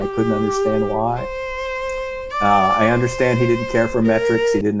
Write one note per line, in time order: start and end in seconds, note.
0.00 1.15 G4
1.16 2.30 C5
2.30 2.88 D5
2.88 4.04 C5
4.04 4.61 A#4